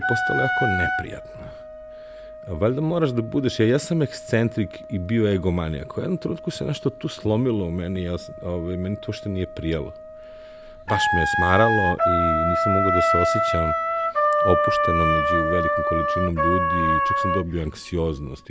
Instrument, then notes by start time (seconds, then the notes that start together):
trumpet
0.00 F#5
1.04 D#5
10.87 G#5
11.98 E5
14.14 D5
16.36 C#5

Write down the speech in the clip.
postalo jako neprijatno valjda moraš da budeš, ja, ja sam ekscentrik i bio egomanijak. U jednom trenutku se nešto tu slomilo u meni, ja, ovaj, meni to što nije prijelo. Baš me je smaralo i nisam mogao da se osjećam opušteno među velikom količinom ljudi, čak sam dobio anksioznost